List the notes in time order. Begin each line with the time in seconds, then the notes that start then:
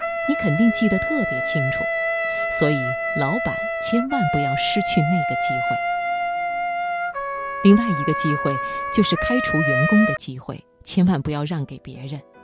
0.00 E5
4.10 F5
7.13 C#5
9.15 D#5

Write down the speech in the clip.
你肯定记得特别清楚，所以老板千万不要失去那个机会。另外一个机会就是开除员工的机会，千万不要让给别人。